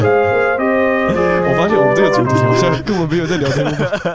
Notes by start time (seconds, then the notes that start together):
0.00 G#3 G#4 C5 F5
0.31 A#3
0.57 C4 G4 D#5
1.13 F3 G#4 D5
1.42 D#5
1.68 G3 D4 B4 D5
1.96 D#4
2.11 F4
2.25 C3 D#4 G4 C5